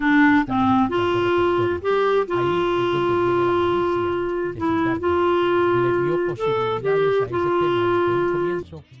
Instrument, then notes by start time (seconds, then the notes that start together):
clarinet
0.00 D4
0.46 C4
0.89 F4
1.81 G4
2.27 F4
4.57 E4
4.99 F4
6.36 A4
6.81 G4
7.30 F4